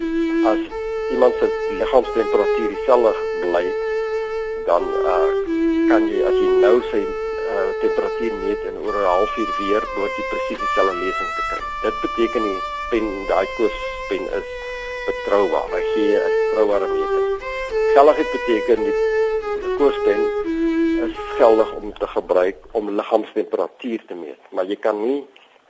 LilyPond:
\new Staff \with { instrumentName = "viola" } { \time 4/4 \tempo 4 = 88 e'4 a'2 gis'4 | a'2. g'4 | e'4 fis'4 a'2~ | a'4 d''4. c''4 d''8 |
e''4 d''2 c''4~ | c''4 b'2 a'4~ | a'8 g'4 c''8 a'8 b'4 a'8~ | a'8 gis'16 fis'16 gis'4 e'4 gis'4 | }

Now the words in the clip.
as iemand se liggaamstemperatuur dieselfde bly dan uh, kan jy as jy nou sy uh, temperatuur meet en oor 'n halfuur weer behoort jy presies dieselfde lesing te kry. Dit beteken die pen daai koorspen is betroubaar. Hy gee 'n betroubare meting. Geldigheid beteken die koorspen is geldig om te gebruik om liggaamstemperatuur te meet, maar jy kan nie